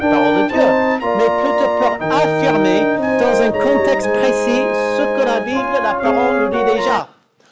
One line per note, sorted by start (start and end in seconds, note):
0.00 0.50 D4
0.00 0.51 D4
0.00 0.48 A#4
0.00 0.49 G5
0.48 1.01 C4
0.48 1.01 D#4
0.48 0.98 C5
0.48 0.99 A5
0.99 2.01 A#3
0.99 1.98 F4
0.99 1.99 D5
0.99 1.99 A#5
1.98 2.49 D#3
1.98 5.48 D#4
1.98 2.99 A#4
1.98 3.00 G5
2.49 2.74 D#4
2.74 2.97 D4
2.97 3.22 C4
2.97 3.50 C5
2.97 3.25 G#5
3.25 3.52 A#3
3.25 3.50 G5
3.50 3.77 G#3
3.50 3.96 C#5
3.50 4.02 A#5
3.77 4.01 G3
3.96 5.51 G#3
3.96 5.46 C5
3.96 5.98 G#5
5.49 6.01 C#4
5.49 6.03 F4
5.49 6.99 C#5
5.98 6.51 C4
5.98 6.52 G#4
5.98 6.48 F5
6.52 7.00 A#3
6.52 6.77 F#4
6.52 6.75 F#5
6.75 7.00 F4
6.75 7.00 A#5